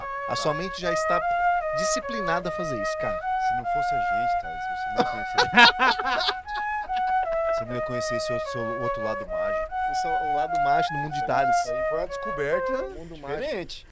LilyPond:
\new Staff \with { instrumentName = "flute" } { \time 4/4 \tempo 4 = 149 cis''2 dis''4 f''4 | dis''4 cis''4 dis''2 | fis''4 f''2 fis''4~ | fis''1 |
gis''4 fis''4 e''4 dis''4~ | dis''4 cis''2 dis''4 | fis''2 f''4 gis''8 fis''8 | f''4 dis''4 cis''4 c''4 | }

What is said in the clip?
Tá, a tá. sua mente já está disciplinada a fazer isso, cara. Se não fosse a gente, Thales, você não ia conhecer. você não ia conhecer esse outro, seu outro lado mágico. O, seu, o lado mágico do mundo de Thales. Isso aí foi uma descoberta O mundo diferente.